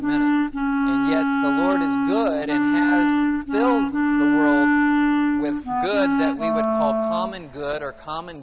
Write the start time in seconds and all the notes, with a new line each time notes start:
0.00 D4
0.53 C#4
2.45 D4
3.45 C#4
3.91 D4
5.62 B3
5.91 C#4
6.36 A3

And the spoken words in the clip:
minute. And yet the Lord is good and has filled the world with good that we would call common good or common